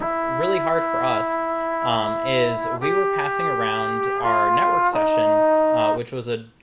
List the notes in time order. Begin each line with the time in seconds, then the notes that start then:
0.00 E4
2.81 G4
4.24 F4
4.93 D#4